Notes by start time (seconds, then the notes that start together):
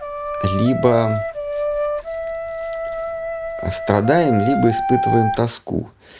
0.00 D5
0.64 E5
1.34 D5
2.03 E5
4.02 F5
4.69 G5